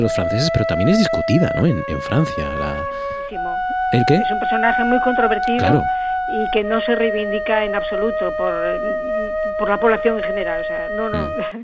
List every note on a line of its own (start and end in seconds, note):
0.00 1.64 E5
1.66 3.30 C#5
3.30 6.58 F#5
6.59 11.51 D#5